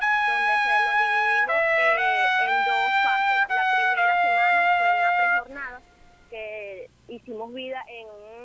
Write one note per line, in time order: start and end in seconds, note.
0.00 1.48 G#5
1.48 1.97 E5
1.97 2.47 F#5
2.47 3.47 G5
3.49 3.96 F#5
3.96 5.46 F5